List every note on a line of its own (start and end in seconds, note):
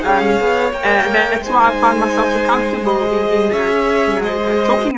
0.00 0.40 C#4
0.00 0.70 G#4
0.00 1.42 C#5
0.00 0.72 F5
0.40 0.72 B3
0.72 1.40 A#3
0.72 1.43 A#4
0.72 1.42 G5
1.40 3.49 G#3
1.40 3.51 C5
1.40 2.84 G#5
1.46 2.83 D#4
2.83 4.72 G#4
2.83 3.52 D#5
3.51 4.20 C#4
3.51 4.21 C#5
3.51 4.22 E5
4.20 4.90 G#3
4.20 4.91 C5
4.20 4.91 D#5
4.72 4.90 F#4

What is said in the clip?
Um, uh, that's why I find myself so comfortable in, in uh, you know, uh, talking